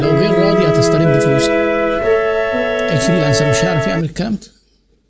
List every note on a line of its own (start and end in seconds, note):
0.00 1.00 E3
0.00 2.00 E4
0.00 1.00 G#4
0.00 4.00 E5
1.00 2.00 G#3
1.00 2.01 B4
2.02 2.52 A3
2.02 4.01 A4
2.02 4.01 C#5
2.52 3.01 B3
3.01 4.01 C#4